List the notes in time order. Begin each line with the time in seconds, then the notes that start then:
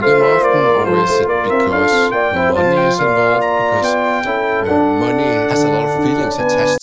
0.00 A3 F4 C5 F5
0.22 E5
0.40 A#3 D5
0.64 A#4
0.84 F3 A4 C5
1.05 A3 C5
1.25 A#3 A#4 D5
1.49 C4 E5
1.71 D4 A4 F5
1.91 C4
2.10 A#3 D5 G5
2.33 C4 E4 C5
2.55 F3 F4 A5
2.75 G5
2.97 A#3 D5 F5
3.41 A#5
3.81 B3 G5
4.24 C#4 E4 A4
4.64 D4 F#5
5.50 D3
5.95 D4
6.18 C#4
6.37 B3 B4 G#5